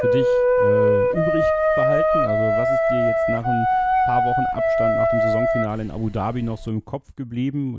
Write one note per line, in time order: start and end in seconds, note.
0.00 1.13 B4
1.13 2.26 D#5
2.26 3.39 E5
3.41 4.54 F#5
4.54 5.68 E5